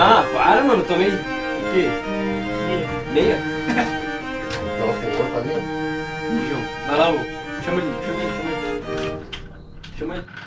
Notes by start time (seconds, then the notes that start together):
0.00 F4 G#4 C5 G#5
0.21 D#4 G4
0.43 D4 F4 A#4
0.63 A#3 D4
0.83 D#4 G5
1.03 D4
1.23 C4 C5
1.40 A#3
1.60 G#3 F5
1.82 A#3 D4 A#4
2.00 G3 D#4 D#5
2.25 F5
2.43 G#3 C5
2.82 A#3 D4 A#4
3.03 D#3 D#4 G5
3.83 D#4
4.04 D4
4.21 C4 C5
4.43 A#3
4.62 G#3 F5
5.02 A#3 D4 A#4
5.42 D#3 D#4 G5
6.63 D#4
7.45 D4
7.63 C4 C5
7.81 A#3
8.01 G#3 F5
8.42 A#3 D4 A#4
8.61 G#4
8.81 D#3 A#3 G4 D#5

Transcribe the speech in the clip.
Ah, para, mano, tomei, o quê? meia. Meia? Não, tem outro ali, ó. Mijão. Vai lá, ô. Chama ele, chama ele, chama ele. Chama ele.